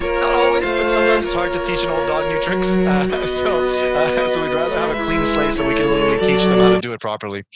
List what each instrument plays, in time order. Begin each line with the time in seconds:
0.00 cello A#3, viola F4, violin A#4 C#5
0.60 cello A3, violin C5 F5
1.22 cello A#3, violin A#4 C#5
2.47 cello F#3, viola F#4
3.09 cello B3, violin B4 D#5
4.66 cello A3
4.92 cello G#3, viola E4, violin E5
5.56 cello A3, violin A4 C#5
5.87 cello G#3
6.18 cello F#3, viola F#4, violin D5